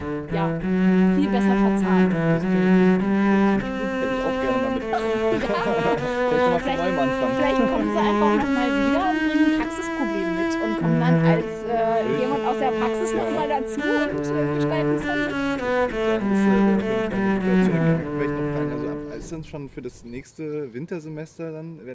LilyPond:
\new Staff \with { instrumentName = "cello" } { \time 4/4 \tempo 4 = 100 d8 e8 fis4 g4 fis8 e8 | fis4 g4 c'2 | a4 ais4 b4 c'4~ | c'4 gis4 cis'4 dis'4 |
e'2 e4 a4~ | a2. d'8 d8~ | d4 d'8 cis'8 b8 a8 g4 | a8 g8 fis8 e8 d2 | }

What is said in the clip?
ja viel besser verzahnen. Das klingt, das klingt äh, ziemlich gut. Hätte ich auch gerne mal mitgenommen. ja. vielleicht nochmal von neuem anfangen. Vielleicht kommen sie einfach nochmal wieder und bringen ein Praxisproblem mit und kommen dann als äh, jemand aus der Praxis ja. nochmal dazu und äh, gestalten es dann mit. Ich würde sagen, das äh, wäre auf jeden Fall eine gute Option. Man kann vielleicht noch fragen, also ab, ist das schon für das nächste Wintersemester dann,